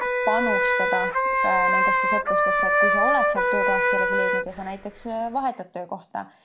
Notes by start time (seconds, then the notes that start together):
0.00 B4
1.14 C5
2.26 D5
3.35 B4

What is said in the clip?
panustada äh, nendesse sõprustesse, et kui sa oled sealt töökohast jällegi leidnud ja sa näiteks äh, vahetad töökohta,